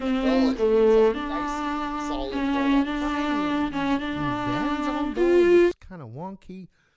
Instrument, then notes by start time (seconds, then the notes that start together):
viola
0.00 C4
0.58 A3
1.14 D4
2.31 C#4
2.85 D4
3.72 C#4
3.99 D4
5.16 F4